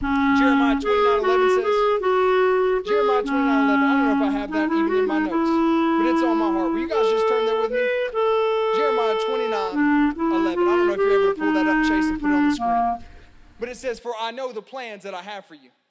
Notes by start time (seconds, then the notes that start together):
0.01 C#4
0.82 G#4
1.21 F#4
1.61 G#4
2.00 F#4
2.84 G#4
3.23 C#4
4.48 D#4
4.68 E4
4.88 F#4
5.06 D#4
5.28 E4
6.89 A4
7.70 B4
8.12 A4
9.72 D4
10.15 E4
10.53 F4
10.95 G4
11.36 D#4
12.19 D4
12.56 A#3